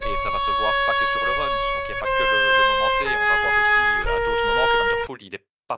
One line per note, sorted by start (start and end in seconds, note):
0.00 2.03 C#5
2.03 3.05 C5
3.05 4.04 G#4
4.04 5.06 A#4